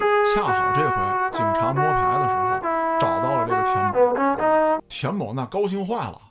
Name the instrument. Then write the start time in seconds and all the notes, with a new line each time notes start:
trombone
0.00 G#4
0.46 F#4
1.33 E4
1.76 F#4
2.62 E4
3.49 F#4
3.93 B3
4.16 C#4
4.38 D#4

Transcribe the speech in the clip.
恰好这回警察摸排的时候找到了这个田某，嗯田某那高兴坏了。